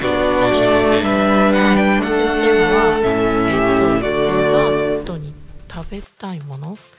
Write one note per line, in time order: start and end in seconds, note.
0.00 0.51 B3
0.00 3.02 D4
0.00 1.00 F#4
0.00 1.02 D5
0.52 1.02 A3
1.02 2.02 G3
1.02 2.03 B4
1.02 1.52 E5
1.52 1.76 F#5
1.76 2.01 G5
2.02 3.03 A3
2.02 3.50 A4
2.02 3.02 F#5
3.02 4.03 A2
3.02 4.02 C#4
3.02 4.01 E5
3.50 4.00 G4
4.01 5.04 D3
4.01 5.04 A3
4.01 5.01 F#4
4.01 5.01 D5